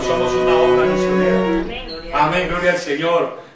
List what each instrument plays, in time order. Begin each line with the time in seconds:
0.00 cello B2, viola F#4, violin B4 D#5
0.82 cello F#3, violin C#5
1.22 violin A#4
1.45 viola E4